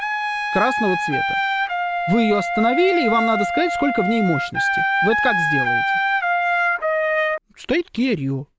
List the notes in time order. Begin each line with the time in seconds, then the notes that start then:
0.00 G#5
1.11 G5
1.69 F5
4.54 G5
5.09 G#5
5.65 G5
6.21 F5
6.81 D#5